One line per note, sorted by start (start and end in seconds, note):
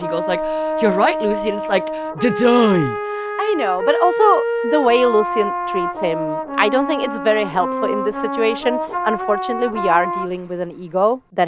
0.00 2.16 D#4
2.18 3.79 G#4
3.79 4.87 A#4
4.88 5.95 F4
5.95 6.46 D#4
6.46 7.55 C#4
7.58 8.11 C4
8.11 8.61 C#4
8.61 8.88 D#4
8.92 9.19 F4
9.19 9.73 F#4
9.74 10.29 F4